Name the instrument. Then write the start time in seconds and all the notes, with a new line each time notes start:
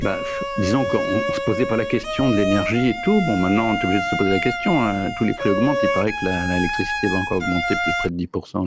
violin
0.01 C#5
2.03 D#5
2.73 F5
5.38 C#5
6.06 G#5
7.40 F5